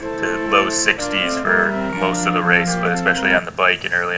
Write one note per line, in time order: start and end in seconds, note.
0.00 0.94 A3
0.00 0.98 E4
0.00 0.98 A4
0.00 0.97 C5
0.94 1.19 A#3
0.94 1.20 D4
0.94 1.46 F4
0.94 1.44 D5
1.20 1.44 A3
1.20 1.44 C4
1.44 1.92 G3
1.44 1.68 A#3
1.44 2.43 A#4
1.44 1.92 E5
1.72 1.95 C4
1.93 3.15 F3
1.93 2.44 D4
1.93 3.39 F5
2.43 2.66 C4
2.43 2.66 A4
2.66 2.90 A#3
2.66 2.90 G4
2.91 3.39 C4
2.91 3.15 A4
3.15 3.39 G3
3.15 3.39 A#4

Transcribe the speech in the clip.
to low 60s for most of the race, but especially on the bike and early